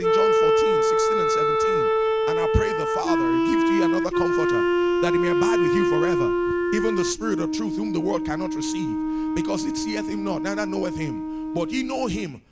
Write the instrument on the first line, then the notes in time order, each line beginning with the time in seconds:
clarinet
0.00 A4
3.04 E4
4.10 F4
7.15 D#4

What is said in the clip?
in John 14, 16, and 17, and I pray the Father, give to you another comforter, that he may abide with you forever, even the Spirit of truth, whom the world cannot receive, because it seeth him not, neither knoweth him. But ye know him,